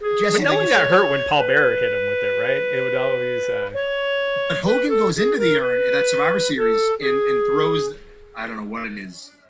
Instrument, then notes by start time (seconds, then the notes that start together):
clarinet
0.00 G#4
0.41 C#5
1.37 B4
3.73 C#5
4.65 B4
4.88 A4
5.16 G#4
5.37 A#4
5.60 B4
6.56 A4
6.99 G#4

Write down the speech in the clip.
Jesse, But no one got said, hurt when Paul Bearer hit him with it, right? It would always. Uh, But Hogan goes into the urn in that Survivor Series and, and throws I don't know what it is